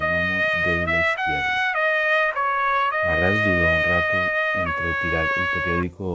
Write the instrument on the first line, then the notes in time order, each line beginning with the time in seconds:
trumpet
0.00 D#5
0.86 E5
1.17 F#5
1.74 D#5
2.34 C#5
2.91 D#5
4.65 C#5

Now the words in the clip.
gnomo de la izquierda. Marras dudó un rato entre tirar el periódico